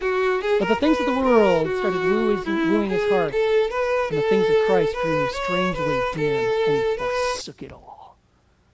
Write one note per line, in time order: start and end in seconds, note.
0.01 0.41 F#4
0.41 0.60 G#4
0.60 0.81 A#4
0.81 1.22 B4
1.24 1.64 A#4
1.64 2.45 F#4
2.45 2.86 E4
2.88 3.29 G#4
3.32 3.70 A4
3.70 4.10 B4
4.10 4.93 A4
4.93 5.32 B4
5.32 5.73 C#5
5.73 6.15 B4
6.17 6.97 A4
6.97 7.38 B4